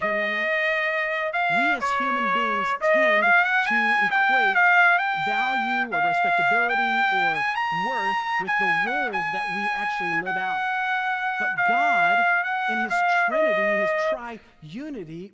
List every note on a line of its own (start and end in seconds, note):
0.00 1.32 D#5
1.32 1.77 F5
1.80 2.80 C#5
2.80 3.22 D#5
3.22 3.44 F5
3.44 3.65 F#5
3.65 4.10 G#5
4.11 4.54 G5
4.54 4.98 F5
4.98 5.87 G5
5.91 6.69 F5
6.69 7.34 G5
7.34 7.55 G#5
7.55 8.44 A#5
8.46 8.87 G#5
8.87 9.09 F#5
9.12 10.23 G#5
10.25 11.56 F#5
11.56 12.43 F5
12.43 12.88 F#5
12.89 13.30 F5
13.30 14.19 D#5